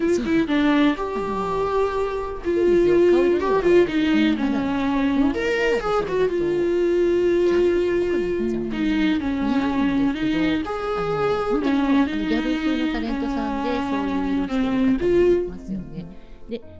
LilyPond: \new Staff \with { instrumentName = "viola" } { \time 4/4 \tempo 4 = 124 f'8 e'8 d'4 g'2~ | g'4 f'2 g'8 f'8 | dis'4 cis'2 ais'4 | gis'8 fis'8 f'2.~ |
f'2 dis'4 cis'4~ | cis'4 dis'4 gis'2 | cis'4 dis'2 cis'4~ | cis'2 c'4 f'4 | }